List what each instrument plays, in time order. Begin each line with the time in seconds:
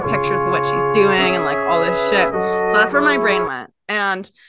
0.00 tuba C#3, trombone F4, horn G#4, trumpet C#5
1.17 tuba C#4, trombone G#4, horn C#5, trumpet E5
1.73 horn B4
2.31 tuba F#3, trombone F#4, horn A4, trumpet D#5
2.91 trombone E4, horn G#4, trumpet C#5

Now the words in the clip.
pictures of what she's doing and like all this shit. So that's where my brain went and